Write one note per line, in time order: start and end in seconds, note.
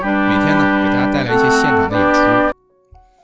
0.00 1.26 G3
0.00 1.28 D4
0.00 1.25 G4
0.00 1.28 B4
1.26 1.89 A3
1.26 1.89 C4
1.26 1.89 F#4
1.26 1.90 A4
1.89 2.52 B3
1.89 2.52 D4
1.89 2.52 G4
1.89 2.52 D5